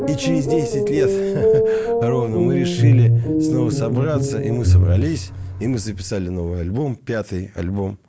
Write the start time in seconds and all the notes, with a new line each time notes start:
0.00 C#4
0.21 C4
0.47 A#3
0.70 G#3
0.94 G3
1.39 A3
1.84 A#3
2.33 F3
2.77 A#2
3.25 D#3
3.70 C#3
3.90 B2
4.13 C#3
4.63 F#2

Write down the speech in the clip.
И через 10 лет ровно мы решили снова собраться, и мы собрались, и мы записали новый альбом, пятый альбом.